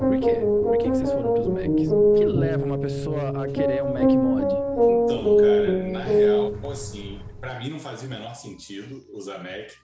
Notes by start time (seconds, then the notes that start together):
0.00 C4
0.22 A#3
0.40 G#3
0.65 A#3
0.84 C4
1.03 C#4
1.23 A#3
1.45 F#3
1.64 D#3
1.89 G#3
2.34 C#3
3.55 C#4
3.99 C4
4.38 C#4
4.76 A#3
5.24 G#3
5.64 F#3
6.07 G#3